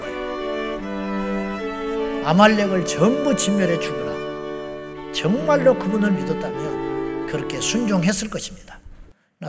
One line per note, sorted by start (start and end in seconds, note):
0.00 0.38 B3
0.00 1.60 D4
0.00 0.81 F#4
0.00 0.79 D5
0.38 0.78 A3
0.79 1.58 G3
0.79 1.58 B4
0.79 1.99 E5
1.58 2.38 A3
1.58 2.38 C#4
1.58 2.37 A4
1.99 4.95 D5
2.38 5.34 D3
2.38 4.94 A3
2.38 6.51 F#4
4.95 6.53 D4
4.95 8.12 A4
5.34 5.74 E3
5.76 6.50 F#3
6.50 7.29 C#3
6.50 7.70 E4
6.50 7.30 G4
7.29 8.08 D3
7.29 8.09 F#4
7.70 8.09 D4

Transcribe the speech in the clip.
거예요. 아말렉을 전부 진멸해 죽으라. 정말로 그분을 믿었다면 그렇게 순종했을 것입니다. 나